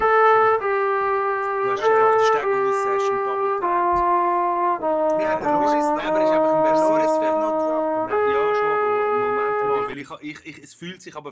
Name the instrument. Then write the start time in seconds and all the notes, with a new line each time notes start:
trombone
0.00 A4
0.60 G4
1.80 A4
2.42 G4
3.61 F4
4.80 D#4
5.43 D4
6.02 D#4
8.09 G#4